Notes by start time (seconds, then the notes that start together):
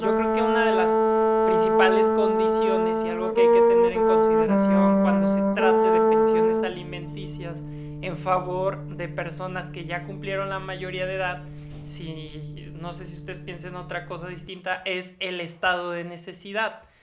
0.00 A3
3.34 A#3
3.93 A3
4.45 G3
5.56 A3
6.68 D3